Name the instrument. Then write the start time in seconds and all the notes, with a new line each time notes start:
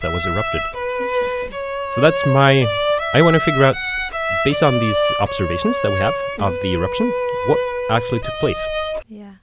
violin
0.01 E5
0.73 B4
1.51 C#5
2.61 D5
2.98 E5
3.73 F#5
4.12 E5
4.50 D5
5.25 C#5
6.39 B4
8.22 D#5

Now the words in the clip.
that was erupted Interesting. so that's my. I want to figure out, based on these observations that we have Mm. of the eruption, what actually took place. Yeah.